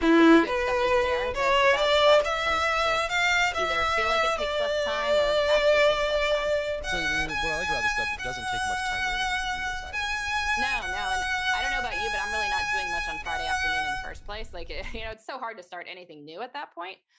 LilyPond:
\new Staff \with { instrumentName = "violin" } { \time 4/4 \tempo 4 = 136 e'4 b'2 cis''4 | d''4 e''2 f''4 | e''2 d''2~ | d''2.~ d''8 fis''8~ |
fis''8 gis''2 fis''4.~ | fis''2~ fis''8 gis''4.~ | gis''8 fis''2~ fis''8 gis''4~ | gis''2 fis''2 | }